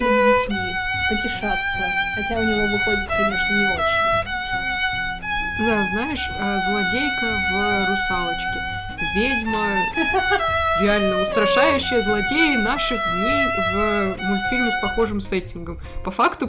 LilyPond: \new Staff \with { instrumentName = "violin" } { \time 4/4 \tempo 4 = 127 b'4 fis''2 g''4~ | g''4 fis''4. e''8 fis''4 | e''4 fis''2 gis''4~ | gis''4 fis''2.~ |
fis''2. gis''4 | a''4 gis''8 fis''8 e''4 dis''4 | cis''4 fis''2 e''4~ | e''2 fis''2 | }